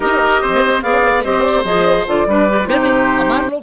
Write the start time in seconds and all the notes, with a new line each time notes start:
0.00 D#4 G4 A#4 D#5
0.41 C4 C5
0.82 B3 G#4 D5 F5
1.23 C4 G4 C5 D#5
1.42 D5
1.64 F3 G#4 D#5
2.06 D3 F4 D5
2.26 G3 D4 B4
2.49 G4
2.64 D#4 F4 G4 C5
2.70 C3